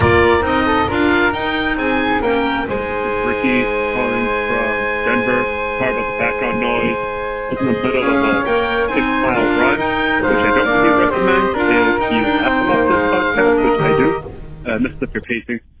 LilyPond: <<
  \new Staff \with { instrumentName = "oboe" } { \time 4/4 \tempo 4 = 135 d''4 dis''4 f''4 g''4 | gis''4 g''4 gis''2~ | gis''1~ | gis''1~ |
gis''4 dis''4 f''4 g''4 | gis''4 f''4 g''4 f''4~ | f''4 dis''4 f''4 g''4~ | g''4 f''4. dis''4. | }
  \new Staff \with { instrumentName = "flute" } { \time 4/4 ais'4. a'8 ais'2 | gis'4 ais'4 c''2~ | c''1~ | c''1~ |
c''2 cis''2 | c''4 ais'2 c''4 | d''4 c''4 ais'2 | c''2 ais'2 | }
  \new Staff \with { instrumentName = "clarinet" } { \time 4/4 f'4 dis'4 f'4 dis'4~ | dis'4 cis'4 dis'2~ | dis'1~ | dis'1~ |
dis'4 gis'2 ais'4 | dis'4 f'4 dis'2 | d'4 g'4 f'4 dis'4~ | dis'2 d'4 g'4 | }
  \new Staff \with { instrumentName = "double bass" } { \time 4/4 ais4 c'4 d'4 dis'4 | c'4 ais4 gis2~ | gis1~ | gis1~ |
gis2 cis'4 ais4 | c'4 d'4 dis'4 gis4 | ais4 c'4 d'4 dis'8 d'8 | c'8 ais8 gis4 ais4 dis4 | }
>>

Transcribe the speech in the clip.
Hey guys, uh, this is Ricky calling from Denver. Sorry about the background noise. I was in the middle of a six mile run, which I don't really recommend if you laugh a lot to this podcast, which I do. Uh, messes up your pacing